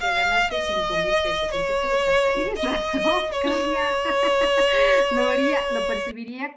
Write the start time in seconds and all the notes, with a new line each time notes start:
0.00 F5
0.50 D#5
1.51 C#5
2.56 D#5
3.32 C#5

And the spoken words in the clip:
te ganaste 5 mil pesos, ¿en qué te los gastarías? Tienes razón, cambia. lo haría, lo percibiría